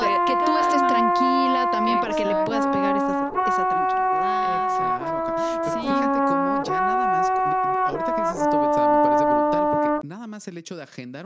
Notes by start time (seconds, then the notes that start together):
0.00 F4
2.07 D#4
2.49 C#4
3.34 F#4
5.00 E4
5.83 C#4
6.67 F#4
7.93 E4
8.35 D4